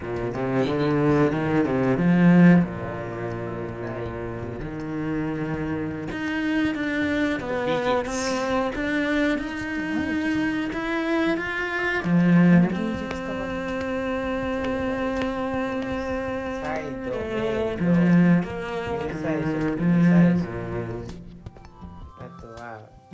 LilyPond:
\new Staff \with { instrumentName = "cello" } { \time 4/4 \tempo 4 = 91 ais,8 c8 d4 dis8 c8 f4 | ais,2. dis4~ | dis4~ dis16 dis'4 d'4 b8.~ | b16 c'4 d'4 dis'4.~ dis'16~ |
dis'16 e'4 f'4 f4 c'8.~ | c'1~ | c'2 a4 f4 | ais4 dis4 f4 ais,4 | }